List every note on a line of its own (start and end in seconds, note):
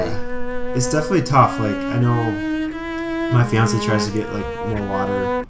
0.00 1.36 B3
1.37 2.02 C#4
2.02 2.71 D#4
2.71 3.39 E4
3.40 4.08 G#3
4.08 4.76 A#3
4.79 5.44 B3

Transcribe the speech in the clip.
body. It's definitely tough. Like, I know my fiance tries to get like more water,